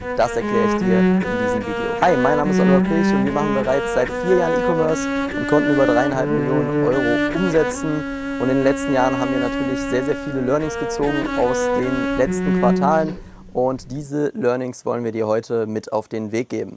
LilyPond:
\new Staff \with { instrumentName = "cello" } { \time 4/4 \tempo 4 = 147 b8 ais8 gis4 fis4 b4 | ais4 b4 fis4 g4 | gis4 ais4 b2 | cis'4 d'2 d4~ |
d4 d'4 cis'8 b8 cis'4~ | cis'1~ | cis'2 ais4 dis'8 cis'8 | b4 cis'4 fis2 | }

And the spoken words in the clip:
das erkläre ich dir in diesem Video. Hi, mein Name ist Oliver Pilch und wir machen bereits seit vier Jahren E-Commerce und konnten über dreieinhalb Millionen Euro umsetzen. Und in den letzten Jahren haben wir natürlich sehr, sehr viele Learnings gezogen aus den letzten Quartalen. Und diese Learnings wollen wir dir heute mit auf den Weg geben.